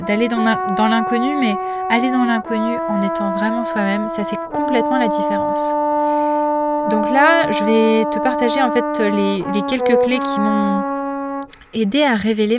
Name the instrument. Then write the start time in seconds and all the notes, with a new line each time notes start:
trombone
0.00 E4
0.35 F#4
2.45 E4
4.50 D4
9.43 C#4
9.76 B3
10.09 C#4